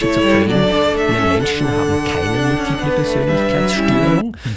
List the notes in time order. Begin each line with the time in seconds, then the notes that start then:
0.00 A3 E4 A4 C#5
0.23 G3
0.46 F#3 D4 D5
0.73 D3
0.92 A3 E5
1.16 C#4
1.39 D3 D4 F#5
2.34 D4
2.57 C#4
2.79 B3 B4
3.04 A3
3.27 G3 E5
3.52 F#3
3.74 G3 C#4 E4
3.98 E3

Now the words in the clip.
Schizophrene Menschen haben keine multiple Persönlichkeitsstörung,